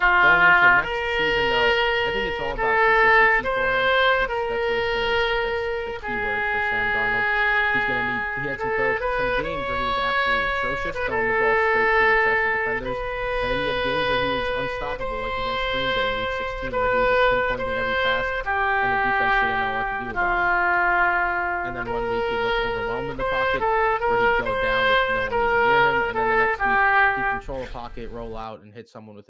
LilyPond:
\new Staff \with { instrumentName = "oboe" } { \time 4/4 \tempo 4 = 70 f'4 ais'2 a'4 | c''4 ais'2 gis'4~ | gis'2 a'8 b'8 cis''4~ | cis''8. b'16 a'2 b'4~ |
b'4. c''2 b'8~ | b'8 c''4 g'2 f'8~ | f'4. ais'4. c''8 a'8 | ais'8 c''4 ais'4 a'8 g'4 | }